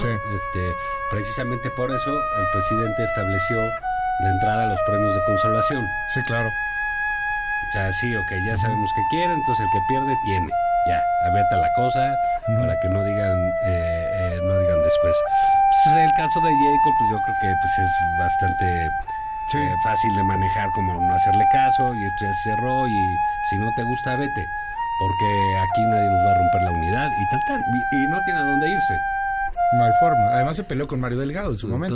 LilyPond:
\new Staff \with { instrumentName = "flute" } { \time 4/4 \tempo 4 = 63 cis''2 dis''4 e''4 | fis''4 dis''4 gis''2~ | gis''4 a''2 f''4~ | f''4 e''2 d''4 |
g''4 a''4 g''2 | a''2 g''4 gis''4~ | gis''2 ais''4 f''4 | gis''4 g''2 f''4 | }